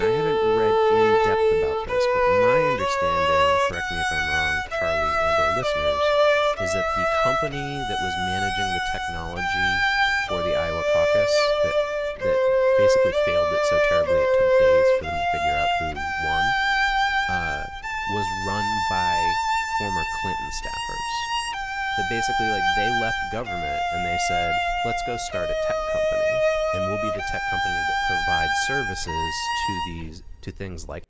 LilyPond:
\new Staff \with { instrumentName = "violin" } { \time 4/4 \tempo 4 = 64 a'2 b'4 cis''4 | fis''4 e''4 d''4 e''4 | fis''2 g''4 d''4~ | d''4 c''4 d''4 c''4 |
f''4 g''2 a''4~ | a''2 ais''4 g''4~ | g''4 f''2 dis''4~ | dis''4 g''2 ais''4 | }